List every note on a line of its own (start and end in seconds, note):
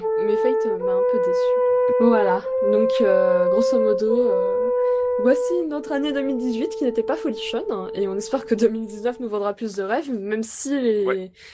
0.00 0.80 A4
0.80 2.42 B4
2.42 4.04 C5
4.07 5.69 B4
5.69 9.32 A4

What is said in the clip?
mais Fate m'a un peu déçu. Voilà, donc euh, grosso modo, euh, voici notre année 2018 qui n'était pas folichonne, hein, et on espère que 2019 nous vendra plus de rêves, même si les,